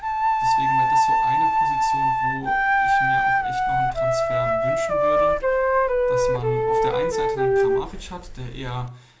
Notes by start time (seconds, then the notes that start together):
0.00 A5
2.44 G5
3.42 F#5
3.94 E5
4.89 D5
5.41 C5
5.87 B4
6.42 A4
6.91 B4
7.11 A4
7.36 G4